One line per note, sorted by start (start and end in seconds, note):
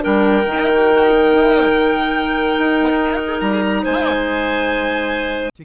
0.00 0.44 G3
0.00 0.42 D4
0.00 3.82 A#4
0.00 3.40 G5
0.44 2.56 D#3
0.44 5.50 D#4
2.58 3.41 D#4
3.40 3.83 G3
3.40 3.82 A#5
3.82 5.50 G#3
3.82 5.50 C5
3.82 5.50 G#5